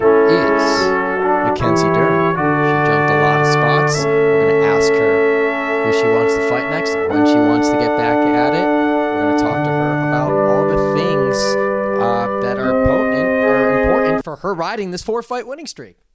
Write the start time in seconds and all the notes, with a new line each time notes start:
0.00 A3 C#4 E4 A4
0.42 G#3
0.77 F#3 F#4
1.21 D4
1.59 E3 E4 G4 C#5
2.34 D3 F#4 A4 D5
3.93 A3 C#4 E5
7.10 D4 F#5
9.50 D3
10.24 G3 B4 D5
11.05 G4
12.62 C4 C5 D#5
13.41 G#4